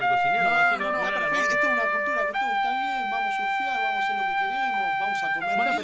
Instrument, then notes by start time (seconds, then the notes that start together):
trumpet
0.00 F5
0.79 D5
2.33 G5
5.41 F5